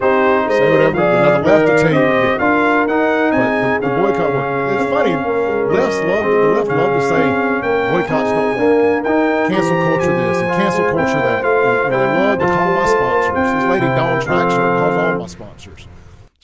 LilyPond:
<<
  \new Staff \with { instrumentName = "trumpet" } { \time 4/4 \tempo 4 = 126 c''4 dis''4 f''4 g''8 f''8 | dis''4 f''4 fis''4 gis''4 | f''1 | dis''2 f''2 |
g''4 gis''2 g''4 | ais''4 gis''2 g''4 | f''4 g''4 a''2 | g''2 f''2 | }
  \new Staff \with { instrumentName = "horn" } { \time 4/4 g'4 c''4 d''4 dis''8 d''8 | c''4 ais'2 gis'4~ | gis'2. ais'4~ | ais'4 gis'2. |
ais'4 gis'4 ais'2 | c''1~ | c''1~ | c''8 g'8 c''8 ais'8 a'2 | }
  \new Staff \with { instrumentName = "trombone" } { \time 4/4 dis'2 gis'4 ais'4 | g'4 f'4 dis'2 | cis'1~ | cis'4 c'4 cis'2~ |
cis'4 dis'4 ais4 dis'4 | g'2 f'4 e'4 | f'4 e'4 f'2~ | f'4 e'4 c'2 | }
  \new Staff \with { instrumentName = "tuba" } { \time 4/4 c'4 gis8 g8 f4 dis4 | c'4 d'4 dis'4 c'4 | cis'4 cis4 cis'8 c'8 ais8 gis8 | fis4 gis4 cis4 c'4 |
ais4 c'4 d'4 dis'4 | e4 f4. gis8 c'8 ais8 | a4 g8 c'8 f8 g8 a8 ais8 | c'4 c4 f2 | }
>>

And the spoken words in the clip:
say whatever. Now, the left will tell you it didn't. But the the boycott worked. It's funny. Lefts loved the left loved to say boycotts don't work and cancel culture this and cancel culture that. And you know they love to call my sponsors. This lady Dawn Traxler calls all my sponsors. It's